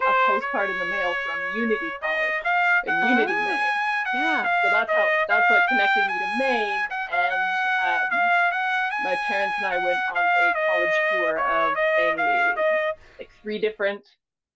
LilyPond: \new Staff \with { instrumentName = "trumpet" } { \time 4/4 \tempo 4 = 148 c''4 cis''2.~ | cis''4 dis''4 f''4 fis''4 | gis''2 fis''4 f''4 | dis''4 f''4 g''4 gis''4~ |
gis''4 fis''8 f''8 fis''2 | f''4 fis''4 gis''2 | fis''4 f''4 dis''2 | cis''4 dis''4 f''4 dis''4 | }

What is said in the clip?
a postcard in the mail from Unity College in Unity, oh, Maine. Yeah. So that's how that's what connected me to Maine, and um, my parents and I went on a college tour of a like three different